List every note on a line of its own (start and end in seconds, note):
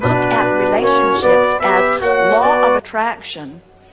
0.00 0.39 B2
0.00 0.83 D4
0.00 1.58 F#4
0.00 0.78 B4
0.39 0.79 B3
0.79 1.20 A#3
0.79 1.22 C#4
0.79 1.21 C#5
1.22 1.62 B3
1.22 2.01 B3
1.22 1.59 D5
1.58 2.00 G4
1.58 1.99 B4
1.58 1.99 E5
2.00 2.40 A#3
2.00 2.79 F#4
2.00 2.41 C#5
2.00 2.41 F#5
2.40 2.79 B3
2.40 2.79 B4
2.40 2.79 D5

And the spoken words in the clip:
Look at relationships as law of attraction